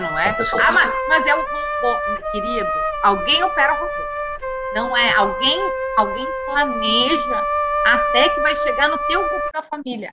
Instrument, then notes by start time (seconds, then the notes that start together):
flute
0.00 E5
0.73 C5
1.46 D5
2.21 D#5
2.91 D5
4.41 C5
6.58 D5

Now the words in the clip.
Não é? Ah, mas, mas é o robô, querido. Alguém opera o robô. Não é alguém, alguém planeja até que vai chegar no teu grupo da família.